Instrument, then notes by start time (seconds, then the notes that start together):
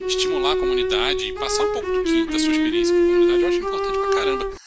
viola
0.01 F#4
1.36 G#4
1.82 F#4
2.04 E4
2.28 D#4
2.71 F4
3.62 G4